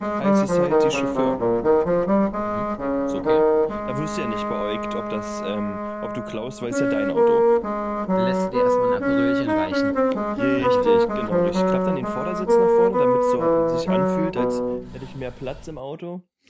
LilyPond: \new Staff \with { instrumentName = "bassoon" } { \time 4/4 \tempo 4 = 130 gis8 g8 f8 dis8 cis8 c8 ais,8 dis8 | f8 g8 gis4 cis4 dis4 | gis1~ | gis2~ gis8 cis'4 ais8~ |
ais8 gis4 fis4 b4 cis'8~ | cis'8 dis'8 cis'8 c'8 gis8 cis'8 b8 ais8 | gis8 f8 fis4 gis4 ais4 | b4 e4 fis4 b,4 | }